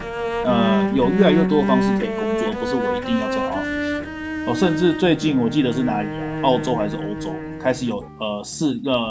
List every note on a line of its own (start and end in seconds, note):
0.00 0.47 A#3
0.47 0.97 G3
1.03 1.49 F#3
1.49 2.00 G3
2.02 2.52 A3
2.52 3.03 B3
3.03 3.52 C4
3.52 4.03 D4
4.04 5.04 D#4
5.04 7.92 D#3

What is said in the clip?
呃，有越来越多的方式可以工作，而不是我一定要在 office。哦，甚至最近我记得是哪里啊？澳洲还是欧洲开始有呃四个